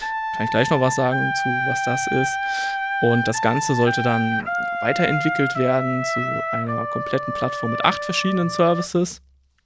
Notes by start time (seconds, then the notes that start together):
0.00 A5
1.11 G5
3.33 A5
3.86 G5
4.45 F5
5.55 E5
6.67 D5